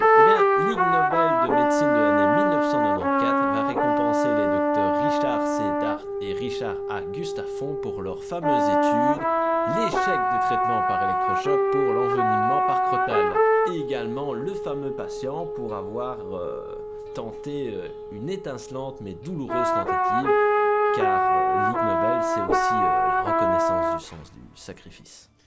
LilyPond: \new Staff \with { instrumentName = "trombone" } { \time 4/4 \tempo 4 = 80 a'8 g'8 fis'8 e'8 d'2 | cis'4 d'2. | g'2.~ g'16 d'8.~ | d'16 e'4 fis'2 g'8.~ |
g'16 fis'4~ fis'16 gis'16 a'8 gis'4.~ gis'16~ | gis'1~ | gis'2 e'8 fis'8 gis'4 | fis'4 e'4 fis'4 e'4 | }